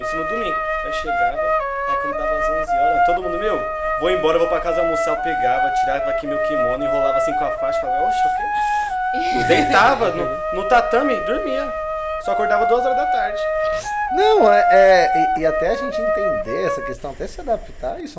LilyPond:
\new Staff \with { instrumentName = "flute" } { \time 4/4 \tempo 4 = 113 dis''2 f''8 dis''8 cis''4 | dis''4 f''4 dis''2~ | dis''8. e''4 fis''4. e''8 dis''16~ | dis''8. e''4 fis''16 dis''16 e''8 fis''4 gis''16~ |
gis''8. fis''2 dis''4~ dis''16~ | dis''2. f''4 | fis''4 dis''4 gis''8 fis''8 f''4 | fis''4 dis''8 cis''8 dis''4 cis''4 | }